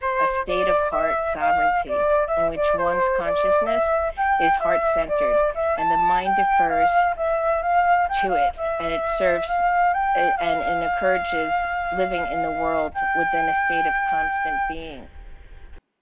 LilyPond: \new Staff \with { instrumentName = "flute" } { \time 4/4 \tempo 4 = 130 c''4 d''4 e''4 f''4 | d''4 e''8 d''8 c''4 d''4 | e''4 g''4 e''4 d''4 | e''8 a''4 g''4 f''4 e''8~ |
e''8 f''4 g''8 f''8 e''4.~ | e''8 f''4 g''4 f''4.~ | f''1 | g''1 | }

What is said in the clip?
a state of heart sovereignty in which one's consciousness is heart centered and the mind defers to it and it serves and it encourages living in the world within a state of constant being